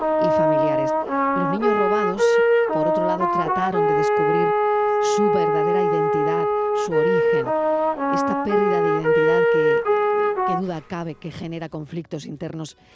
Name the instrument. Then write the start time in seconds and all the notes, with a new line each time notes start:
trombone
0.00 D#4
1.07 C#4
1.61 G#4
2.18 A#4
2.68 D#4
3.19 F4
3.47 F#4
3.73 G#4
6.91 A#4
7.45 D#4
7.97 C#4
8.49 G#4
9.03 A#4
9.84 G#4
10.36 F#4